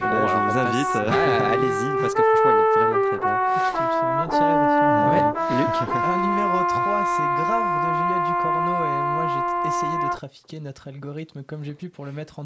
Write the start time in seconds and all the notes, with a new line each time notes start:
0.00 F#4
1.10 G4
2.14 A4
2.91 G4
3.21 F#4
3.74 E4
4.31 D4
5.34 E4
5.89 F4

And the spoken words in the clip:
Bon, je alors, vous invite. Ah, Allez-y, parce que franchement, il est vraiment très bien. Tu t'en es bien tiré, Ouais, Luc Un numéro 3, c'est Grave de Julia Ducorneau. Et moi, j'ai essayé de trafiquer notre algorithme comme j'ai pu pour le mettre en